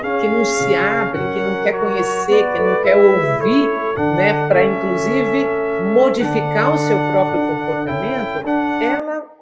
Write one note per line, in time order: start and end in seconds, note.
0.00 1.70 C#4
0.00 0.59 C#4
0.00 1.12 G#4
0.00 1.14 F5
0.60 1.16 C#3
1.14 2.28 F#3
1.14 2.28 A#4
1.14 1.70 F#5
1.71 2.83 F#4
1.71 2.28 C#5
2.28 2.56 B3
2.28 3.40 B4
2.28 2.84 D5
2.57 2.85 A3
2.83 3.39 G#3
2.83 3.95 E4
2.83 3.40 E5
3.39 3.95 A3
3.39 9.00 A4
3.39 3.96 C#5
3.96 4.52 D3
3.96 4.50 D4
3.96 4.51 F#5
4.50 6.19 A3
4.50 6.18 C#4
4.50 6.19 E5
6.19 7.31 D3
6.19 7.86 D4
6.19 7.87 F#5
7.32 7.88 D4
7.86 8.44 C#4
7.86 8.42 E4
7.86 8.43 G5
8.44 9.00 D4
8.44 9.00 F#5